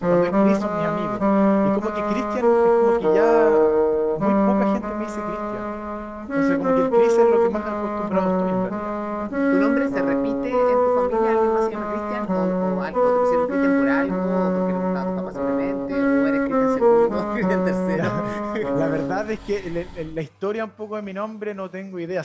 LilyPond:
\new Staff \with { instrumentName = "bassoon" } { \time 4/4 \tempo 4 = 100 f8 g8 gis4 g4 gis4 | ais4 dis2 g4 | gis2~ gis8 cis'8 c'8 ais8~ | ais8 gis4 fis4 gis4 cis'8~ |
cis'8 cis4 b4 a4 gis8~ | gis8 fis4 b4 cis'4 fis8~ | fis4. cis4 cis'4 c'8 | ais8 gis8 fis4 gis4 cis4 | }